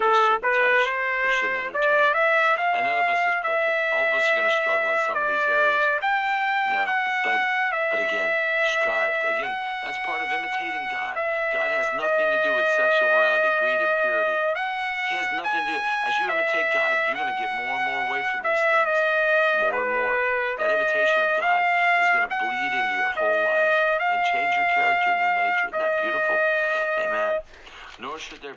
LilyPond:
\new Staff \with { instrumentName = "trumpet" } { \time 4/4 \tempo 4 = 70 a'8 b'8 c''4 d''8 e''8 f''4 | e''2 d''4 g''4 | fis''4 e''2 fis''4~ | fis''4 e''4 dis''2~ |
dis''4 fis''4 gis''4 e''4 | fis''4. e''8 dis''4 b'4 | dis''4 f''4 fis''4 dis''4 | f''2 dis''2 | }